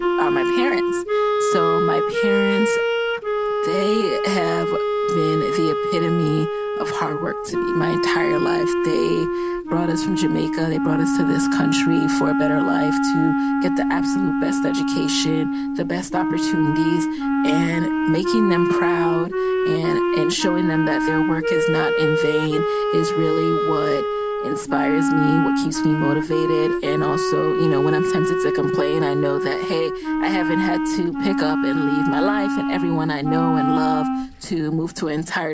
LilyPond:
\new Staff \with { instrumentName = "clarinet" } { \time 4/4 \tempo 4 = 56 f'4 gis'4 ais'4 gis'4~ | gis'2. f'4~ | f'4 dis'4 cis'2~ | cis'2. dis'4 |
cis'8 dis'8 f'4 fis'8 f'8 dis'4 | ais'4 gis'2 cis'4 | dis'8 f'8 fis'2. | dis'4 cis'2 c'4 | }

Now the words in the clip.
are my parents. So, my parents, they have been the epitome of hard work to me my entire life. They brought us from Jamaica. They brought us to this country for a better life to get the absolute best education, the best opportunities and making them proud and, and showing them that their work is not in vain is really what inspires me, what keeps me motivated. And also, you know, when I'm tempted to complain, I know that, hey, I haven't had to pick up and leave my life and everyone I know and love to move to an entire